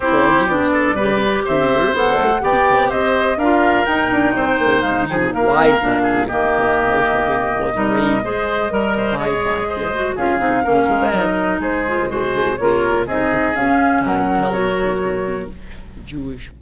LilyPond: <<
  \new Staff \with { instrumentName = "flute" } { \time 4/4 \tempo 4 = 124 c''4 d''2 e''4 | fis''4 g''4 dis''4 f''4 | g''2 f''8 g''16 gis''16 f''4~ | f''4 dis''2.~ |
dis''1~ | dis''4 f''2 dis''4 | c''4 gis'4 cis''4 dis''4 | f''4 fis''4 cis''2 | }
  \new Staff \with { instrumentName = "oboe" } { \time 4/4 g'4. a'8 b'4 c''4~ | c''4 d''4 c''4 ais'4~ | ais'4 c''4. gis'8 ais'4~ | ais'8 gis'8 g'2. |
ais'4 c''4 ais'8 c''8 cis''4 | c''4 gis'4 ais'2 | gis'4 c''4 ais'4 gis'4~ | gis'4 ais'2. | }
  \new Staff \with { instrumentName = "clarinet" } { \time 4/4 e'4 d'4 g'2 | a'4 g'2 f'4 | dis'2.~ dis'8 c'8 | d'4 ais2. |
dis'4 gis'4 ais'4 gis'4~ | gis'8 fis'8 f'8 dis'8 cis'4 dis'4~ | dis'8 f'8 fis'4 f'4 dis'4 | cis'2 fis'2 | }
  \new Staff \with { instrumentName = "bassoon" } { \time 4/4 c'4 b4 g4 c'4 | b8 a8 b4 c'4 d'4 | dis'8 d'8 c'8 ais8 gis8 f8 ais4 | ais,4 dis2. |
g4 gis4 g4 gis4~ | gis4 cis'8 c'8 ais8 gis8 fis4 | gis2 ais4 c'4 | cis'4 fis2. | }
>>